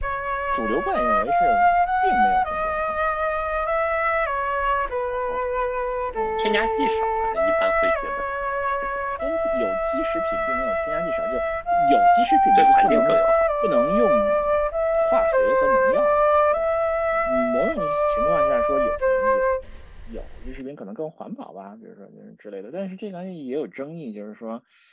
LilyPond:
\new Staff \with { instrumentName = "flute" } { \time 4/4 \tempo 4 = 98 cis''4. dis''8 f''4 fis''4 | dis''2 e''4 cis''4 | b'2 a'2 | e''4 cis''2 e''4~ |
e''2. f''4 | g''4 e''4 d''2 | e''4 c''4 d''4 e''4~ | e''4 d''2 c''4 | }